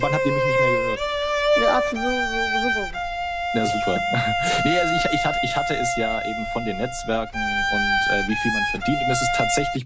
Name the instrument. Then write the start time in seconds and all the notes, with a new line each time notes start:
violin
0.00 C5
0.96 D5
1.95 G5
2.93 F5
7.32 G5
8.29 G#5
8.80 F5